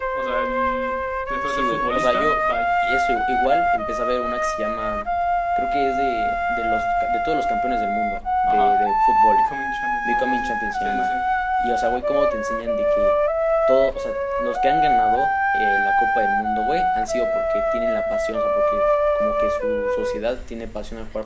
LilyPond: \new Staff \with { instrumentName = "flute" } { \time 4/4 \tempo 4 = 95 c''2 cis''4 dis''4 | f''4 fis''8 f''8 dis''2 | f''1~ | f''4 fis''4 a''4 gis''4~ |
gis''4 fis''2 d''8 cis''8 | d''4 e''4 cis''4 fis''4 | g''2 fis''4 e''4~ | e''4 d''2 b'4 | }